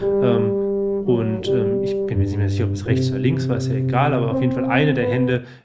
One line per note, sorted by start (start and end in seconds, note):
0.00 1.05 G3
1.05 1.41 F#3
1.45 2.13 G3
2.13 2.84 G2
2.87 4.29 C3
4.29 5.00 C4
5.00 5.35 B3